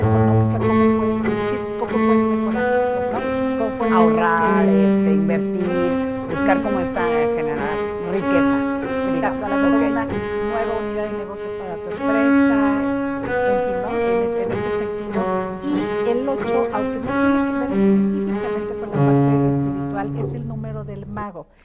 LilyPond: \new Staff \with { instrumentName = "double bass" } { \time 4/4 \tempo 4 = 95 a,4 a4 gis4 a4 | b4 c'4 a4 g4~ | g4 c'4 cis'8 c'8 ais4 | gis4 cis'4 c'4 cis'4 |
gis2. cis'4~ | cis'4 b4 ais4 gis4 | fis4 gis4 ais8 c'8 cis'4 | g4 gis4 cis2 | }